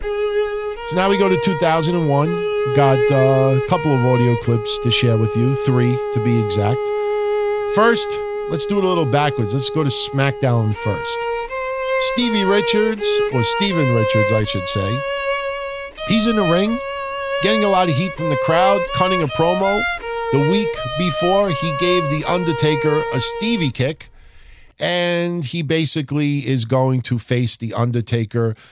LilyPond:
\new Staff \with { instrumentName = "violin" } { \time 4/4 \tempo 4 = 81 gis'4 ais'2 gis'4~ | gis'4 ais'4 gis'2~ | gis'1~ | gis'2~ gis'8 ais'4 c''8~ |
c''8 ais'4 gis'8 ais'8 c''4 cis''8~ | cis''4. dis''4 cis''4.~ | cis''8 c''4 cis''8 dis''8 f''8 ais'4 | dis''4 cis''4 ais'2 | }